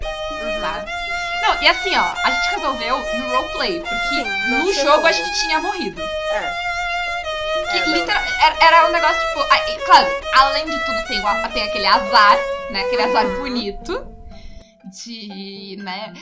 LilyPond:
\new Staff \with { instrumentName = "violin" } { \time 4/4 \tempo 4 = 141 dis''2 f''2 | fis''4 f''4 dis''2~ | dis''4 f''4 g''4 gis''4~ | gis''2 dis''4 f''4~ |
f''4 dis''4 f''4 fis''4 | dis''4 e''4 dis''4 cis''4 | dis''4 e''4 fis''8 e''8 dis''4 | cis''2 b'2 | }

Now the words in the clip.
Uhum. tá? Não, e assim, ó, a gente resolveu no roleplay, porque Sim, no jogo como. a gente tinha morrido. É. Que É, literal- era, era um negócio, tipo, e, claro, além de tudo, tem, o tem aquele azar, né? Aquele azar Uhum. bonito. De, né?